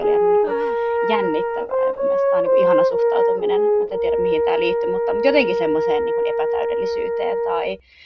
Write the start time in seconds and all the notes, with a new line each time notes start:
0.00 G#4
0.48 A#4
1.69 C5
1.96 C#5
2.44 C5
2.91 A#4
3.38 G#4
3.90 A#4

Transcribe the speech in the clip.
oli aina niin kuin jännittävää. Ja mielestäni tämä on niin kuin ihana suhtautuminen. Mä en tiedä, mihin tämä liittyy, mutta, mutta jotenkin semmoiseen niin kuin epätäydellisyyteen tai,